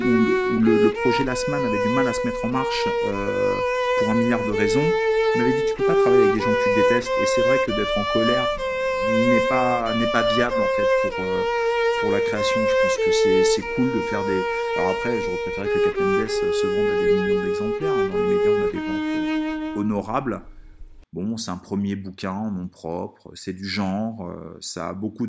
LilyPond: \new Staff \with { instrumentName = "violin" } { \time 4/4 \tempo 4 = 96 fis'4 gis'8 ais'8 b'2 | ais'4 b'2~ b'16 a'8.~ | a'4~ a'16 g'4 b'4 c''8.~ | c''16 d''4. c''2 d''16~ |
d''8. c''4 ais'2 c''16~ | c''8. a'4 ais'2~ ais'16~ | ais'4 gis'8 g'8 gis'2~ | gis'8 g'8 gis'4 dis'2 | }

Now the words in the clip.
le, où le, projet Lasman avait du mal à se mettre en marche pour un milliard de raisons. M'avait dit tu peux pas travailler avec des gens que tu détestes et c'est vrai que d'être en colère n'est pas n'est pas viable en fait pour euh, pour la création. Je pense que c'est cool de faire des. Alors après, j'aurais préféré que Captain Death se vende à des millions d'exemplaires. Dans les médias, on a des ventes euh, honorables. Bon, c'est un premier bouquin en nom propre, c'est du genre, euh, ça a beaucoup